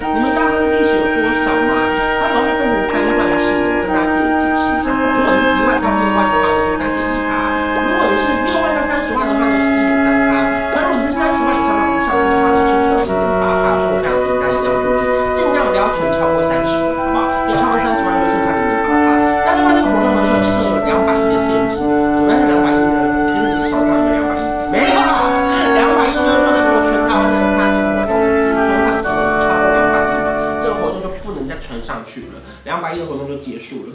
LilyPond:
<<
  \new Staff \with { instrumentName = "flute" } { \time 4/4 \tempo 4 = 62 g''2. gis''4 | g''4 gis''4 ais''4 gis''4~ | gis''4. e''2 gis''8~ | gis''8 fis''4 e''4 dis''4.~ |
dis''8 e''4 g''2 fis''8~ | fis''8 e''2 fis''4.~ | fis''8 e''8 fis''2 d''4 | e''2 d''2 | }
  \new Staff \with { instrumentName = "oboe" } { \time 4/4 ais'1~ | ais'4 c''4 cis''4 c''4~ | c''4. gis'2 cis''8~ | cis''4. ais'4 b'4.~ |
b'2~ b'8 a'4.~ | a'8 b'4 a'2~ a'8~ | a'2 cis''4 fis'4 | b'4 a'8 g'8 fis'2 | }
  \new Staff \with { instrumentName = "clarinet" } { \time 4/4 dis'2. f'4 | dis'1~ | dis'4. cis'2 e'8~ | e'8 cis'4 fis'2~ fis'8~ |
fis'8 e'2. d'8~ | d'4. cis'4 d'4.~ | d'2 cis'4 d'4~ | d'4 cis'4 a2 | }
  \new Staff \with { instrumentName = "bassoon" } { \time 4/4 dis2 dis'4 d'4 | dis'4 c'4 g8 dis8 gis4~ | gis4. cis'2~ cis'8~ | cis'8 ais4 fis4 b4.~ |
b8 e4 e'4 cis'4 d'8~ | d'8 g4 a4 d4.~ | d8 d'4 cis'8 b8 ais8 b8 a8 | g4 a4 d2 | }
>>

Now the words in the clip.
你们知道它的利息有多少吗？它主要是分成三段式的，我跟大家解解释一下哈。如果你是一万到六万的话呢，是三点一趴；如果你是六万到三十万的话呢，是一点三趴；那如果你是三十万以上到无上限的话呢，是只有零点八趴。所以我非常提醒大家一定要注意，尽量不要存超过三十万，好不好？因为超过三十万就会剩下零点八趴。那另外这个活动呢是有设有两百亿的限制。什么样是两百亿呢？就是你手上有没有两百亿？没有，两百亿就是说呢，如果全台湾的人参加这个活动的金存款金额已经超过两百亿了，这个活动就不能再存上去了，两百亿的活动就结束了。